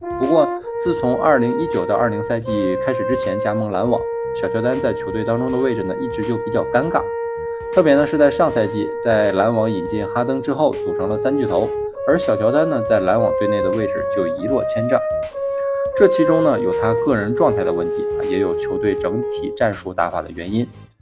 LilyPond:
\new Staff \with { instrumentName = "horn" } { \time 4/4 \tempo 4 = 98 f'4 ais'2. | c''2 ais'2~ | ais'1~ | ais'1~ |
ais'4. gis'2 cis''8~ | cis''4. c''4 cis''4 dis''8~ | dis''4 cis''4 c''4 ais'4 | gis'1 | }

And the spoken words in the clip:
不过，自从2019到20赛季开始之前加盟篮网，小乔丹在球队当中的位置呢，一直就比较尴尬。特别呢是在上赛季，在篮网引进哈登之后，组成了三巨头，而小乔丹呢在篮网队内的位置就一落千丈。这其中呢有他个人状态的问题啊，也有球队整体战术打法的原因。